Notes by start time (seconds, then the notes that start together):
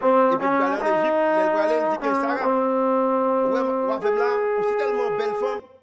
0.01 C4
0.40 C#4
0.80 D#4
2.00 C#4
2.42 C4
4.01 G#4